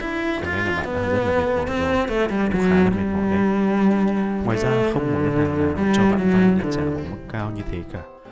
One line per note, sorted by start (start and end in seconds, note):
0.00 0.42 E4
0.45 0.84 F4
0.84 1.67 B3
1.67 2.08 C4
2.08 2.29 A3
2.29 2.50 G3
2.53 2.91 F#3
2.91 4.49 G3
4.53 4.94 A3
4.94 5.76 D3
5.76 6.17 G3
6.17 6.59 F#3
6.62 7.04 D3